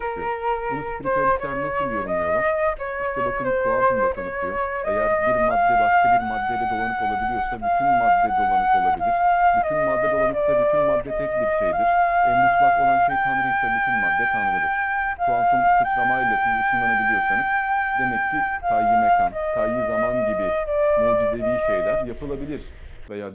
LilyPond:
\new Staff \with { instrumentName = "flute" } { \time 4/4 \tempo 4 = 87 ais'4. c''8 cis''4 dis''4 | cis''4 c''4 cis''4 dis''4 | f''4 fis''2 f''4 | fis''4 f''4 dis''4 d''4 |
dis''4 f''2 g''4~ | g''2 f''4 g''4~ | g''2. f''4 | dis''2 d''4 dis''4 | }